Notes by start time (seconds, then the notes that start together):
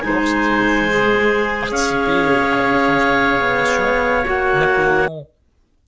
0.00 G#3 D#4 C5 G#5
0.89 G#4
1.71 C#4 C#5 F5
3.40 B3
4.24 A#3 F#4 F#5